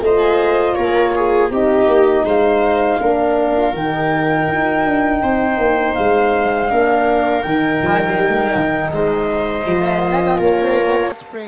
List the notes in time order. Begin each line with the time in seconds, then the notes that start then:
0.00 A3 F4 C5 D#5
0.74 A#3 A#4 C#5
1.15 G#4
1.50 C4 D#4 G4 D#5
1.86 A#3
2.24 G#3 C5 F5
2.99 A#3 D4 A#4
3.73 D#3 D#4 G5
4.48 D#4
4.85 D4
5.22 C4 C5
5.57 A#3
5.94 G#3 F5
6.69 A#3 D4 A#4
7.42 D#3 D#4 G5
7.82 F3
8.17 G3
8.55 D#3
8.92 G#3 C5 D#5
9.65 F3 F4
10.37 A#3 A#4 C#5